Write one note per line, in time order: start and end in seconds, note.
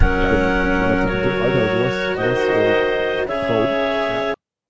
0.00 2.18 F#3
0.00 1.08 C#4
0.00 2.17 A#4
0.00 1.06 F#5
1.06 3.26 F#4
1.06 2.15 C#5
2.15 3.26 D#3
2.15 3.26 C5
2.15 3.25 D#5
3.26 4.34 C#3
3.26 4.34 G#4
3.26 4.34 C#5
3.26 4.34 E5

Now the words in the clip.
Ja, wenn, wenn jemand sich ja in so einem cool. Alter sowas, Ja. sowas äh, traut, Ja.